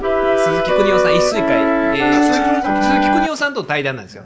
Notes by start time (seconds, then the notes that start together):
0.00 E4 G4 B4 E5
0.65 B3 F#4 D5
1.30 C#4 E4 A4 E5
1.97 D4 F#5
2.32 C#4
2.62 G3 D4 B4 G5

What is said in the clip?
鈴木邦夫さん一水会、えーあ鈴木邦夫さんと対談なんですよ。